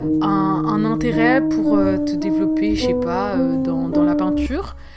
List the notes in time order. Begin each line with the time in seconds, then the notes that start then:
0.00 D#3
1.11 D#4
1.64 D4
2.20 D#4
2.80 B3
3.33 C4
3.92 D4